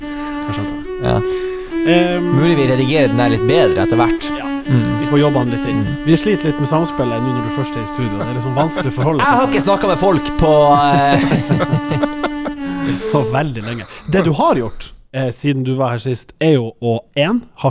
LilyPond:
\new Staff \with { instrumentName = "viola" } { \time 4/4 \tempo 4 = 143 d'2 fis'2 | e'4 d'2 cis'4 | fis'4 e'4 d'8 cis'8 d'4~ | d'4 cis'4 d'2~ |
d'1~ | d'2 cis'4 d'4~ | d'2 cis'4 d'4~ | d'2 cis'4 a4 | }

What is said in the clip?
Jeg skjønte det. ja. Um, Mulig vi redigerer den der litt bedre etter hvert. Ja. Mm. Vi får jobba den litt inn. Mm. Vi sliter litt med samspillet nå når du først er i studio. Det er liksom vanskelig å forholde Jeg har ikke snakka med folk på uh... veldig lenge. Det du har gjort eh, siden du var her sist, er jo å én ha